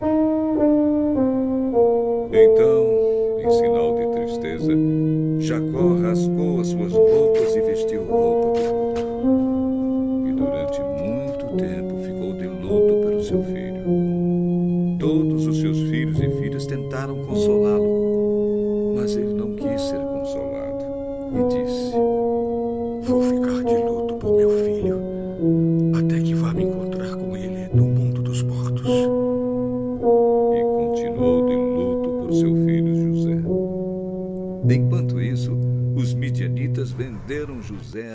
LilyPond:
\new Staff \with { instrumentName = "tuba" } { \time 4/4 \tempo 4 = 52 dis'8 d'8 c'8 ais8 a4 ais4 | dis4 f4 a4 ais4 | c'4 cis'4 fis4 gis8 fis8 | f4 dis4 cis4 gis4~ |
gis4 cis'4. b8 ais4 | b8 ais8 gis8 fis8 e4 fis4 | b,4 b4 ais4 b4 | e4 fis4 b,2 | }